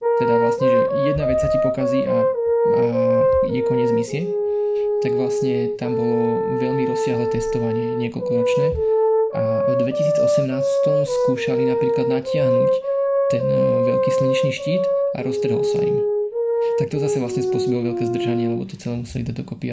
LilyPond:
\new Staff \with { instrumentName = "horn" } { \time 4/4 \tempo 4 = 103 ais'4 c''8 cis''8 dis''4 cis''8 c''8 | ais'4 c''4 ais'4 gis'4~ | gis'2 a'2~ | a'2 b'4 a'4 |
cis''4 d''4 cis''4 b'8 ais'8~ | ais'4 c''4 cis''4 c''4~ | c''4 cis''4 gis'2 | ais'4 gis'8 fis'4 f'4. | }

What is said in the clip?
teda vlastne, že jedna vec sa ti pokazí a, a je koniec misie, tak vlastne tam bolo veľmi rozsiahle testovanie, niekoľkoročné a v 2018 skúšali napríklad natiahnuť ten uh, veľký slnečný štít a roztrhol sa im. Tak to zase vlastne spôsobilo veľké zdržanie, lebo to celé museli dať dokopy